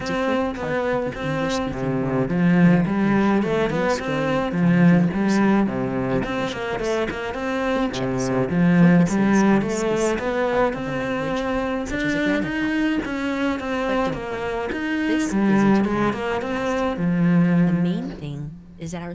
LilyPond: \new Staff \with { instrumentName = "cello" } { \time 4/4 \tempo 4 = 106 c'4 b4 c'4 c4 | f4 g4 a8 b8 c'4 | f4 g4 c4 c'8 ais8 | a8 ais8 c'4 c4 f4 |
g4 a4 b4 c'4~ | c'4 d'4 dis'4 cis'4 | c'4 ais4 dis'4 g4 | gis8 ais8 c'4 f2 | }